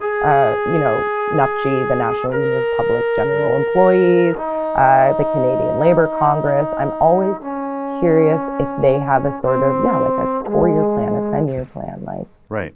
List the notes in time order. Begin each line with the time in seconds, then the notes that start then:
0.00 G#4
2.32 A#4
4.36 D#4
7.41 C#4
9.43 C4
10.46 G#3